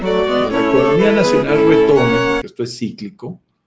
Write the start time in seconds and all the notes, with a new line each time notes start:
0.00 F#3 A3 F#4 D5
0.27 G#3 B3
0.49 A3 C#4 E4 C#5
0.75 A4
0.86 D4
0.97 E3 E4 B4
1.22 B3 G#4
1.46 A2 C#4 E4 A4
1.94 A#3 C#5 F#5